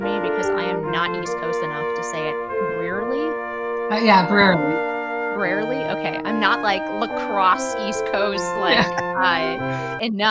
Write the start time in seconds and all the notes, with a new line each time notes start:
0.00 A#3 D4 F4 A#4
0.22 A3
0.41 G3 G4
0.62 A#4
0.82 F3 F4 C5
1.04 A4
1.24 A#3 A#4 D5
2.47 A3 C5
2.90 A#3 A#4 D5
4.15 D4 F5
5.38 D#3 D#4 G5
5.84 D#4
6.24 D4 F4 G#5
6.65 D#4 G5
6.84 C5
7.09 B3 D4 D5
7.48 C4 E4 C5
7.70 A#3
7.93 A3
8.13 G3
8.32 F3 F4 A5
8.55 G3
8.74 F3
9.16 C4 G5
9.38 G4
9.56 C3 E4 C5
9.79 A#4